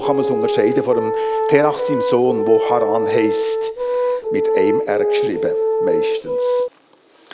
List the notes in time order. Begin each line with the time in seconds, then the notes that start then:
0.00 G#4
0.89 A4
1.76 B4
2.24 A4
3.76 B4
4.22 A4
4.86 G#4
5.33 A4
6.24 B4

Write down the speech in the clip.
kann man es unterscheiden von dem Terach, seinem Sohn, wo Haran heißt, mit einem R geschrieben, meistens.